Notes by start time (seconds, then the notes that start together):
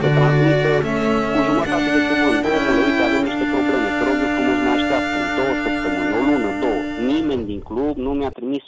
0.00 D3 F#4 A4 D5
0.82 A3 C#4 E5
1.65 D4 F#5
2.43 C#4 E4 G5
3.25 D4 F5